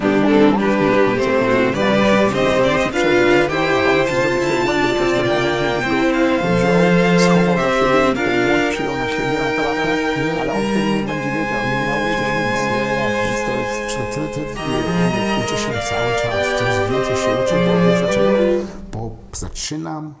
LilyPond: <<
  \new Staff \with { instrumentName = "violin" } { \time 4/4 \tempo 4 = 103 g'8 a'8 b'4 c''4 d''4 | dis''8 d''16 dis''16 f''4 g''4 a''4~ | a''4 g''4. f''4.~ | f''4 e''4 f''4 g''4~ |
g''2 ais''4 gis''4~ | gis''1~ | gis''4 ais''2 f''4 | g''4 dis''4 d''2 | }
  \new Staff \with { instrumentName = "violin" } { \time 4/4 d'4 g'4. fis'8 b'4 | c''4 b'4 c''2 | d''2 c''2~ | c''2 ais'2~ |
ais'2. c''4~ | c''1~ | c''4 dis''2 d''4~ | d''4 c''2 b'4 | }
  \new Staff \with { instrumentName = "viola" } { \time 4/4 b8 c'8 d'4 c'4 g'4~ | g'4 f'4 g'4 f'4~ | f'2 e'4 a'4~ | a'4 g'4 f'4 dis'4~ |
dis'1~ | dis'1~ | dis'4 g'8 gis'8 ais'2 | g'2 gis'4 g'8 f'8 | }
  \new Staff \with { instrumentName = "cello" } { \time 4/4 g2 a4 g4 | c'4 d'4 e'4 f'8 e'8 | d'8 c'8 ais4 c'4 f4~ | f4 c'4 d'4 dis'4~ |
dis'2 g4 gis4~ | gis1~ | gis4 dis8 f8 g8 gis8 ais4 | b4 c'4 f4 g4 | }
>>